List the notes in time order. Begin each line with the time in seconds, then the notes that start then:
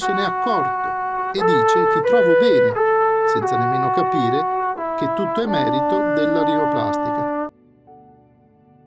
0.01 F#4
1.39 A4
2.04 B4
2.74 A4
3.42 F#4
4.76 E4
5.45 D4